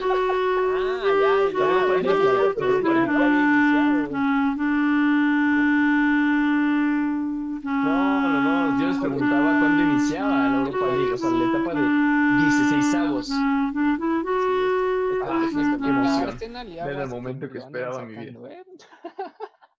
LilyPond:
\new Staff \with { instrumentName = "clarinet" } { \time 4/4 \tempo 4 = 118 fis'2 g'4 fis'4 | g'4 fis'8 e'8 d'2 | cis'4 d'2.~ | d'2. cis'4~ |
cis'2 d'2 | cis'4 fis'4 e'4 d'4~ | d'2 cis'4 d'8 e'8 | fis'2 e'8 d'8 cis'4 | }